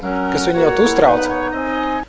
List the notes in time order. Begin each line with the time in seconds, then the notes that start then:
0.00 F#3 C#4 A#4 F#5
0.53 A#3 F#4 C#5
0.80 E4
1.02 B3 D#4 B4
1.29 C#5
1.51 C4 D#5 G#5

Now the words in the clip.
kas viņu ļoti uztrauca.